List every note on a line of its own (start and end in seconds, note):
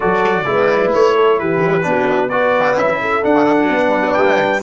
0.00 0.45 F#3
0.00 0.45 F#4
0.00 0.45 A4
0.00 0.92 D5
0.45 0.91 G#3
0.45 1.82 E4
0.45 1.15 B4
0.93 1.40 A3
0.93 1.39 C#5
1.15 1.38 A4
1.39 1.85 E3
1.39 1.86 G4
1.39 2.29 B4
1.82 2.76 B3
1.82 2.28 D4
1.82 2.30 F#4
2.29 2.77 F#4
2.29 2.99 B4
2.29 2.75 D5
2.76 3.22 C#4
2.76 3.22 E4
2.76 3.24 E5
3.01 3.70 A4
3.22 4.60 D4
3.22 3.69 D4
3.22 4.14 F#5
3.69 4.15 B3
3.69 4.62 B4
4.14 4.62 G3
4.14 4.60 G5